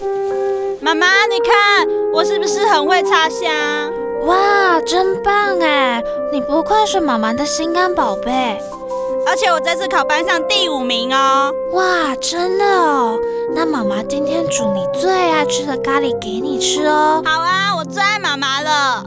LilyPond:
\new Staff \with { instrumentName = "horn" } { \time 4/4 \tempo 4 = 111 g'4. gis'8 ais'4 gis'4~ | gis'4 g'4 ais'2~ | ais'2 c''4 d''4~ | d''1~ |
d''16 c''2.~ c''8.~ | c''2. ais'4~ | ais'4. c''8 cis''2 | b'4 ais'4 fis'2 | }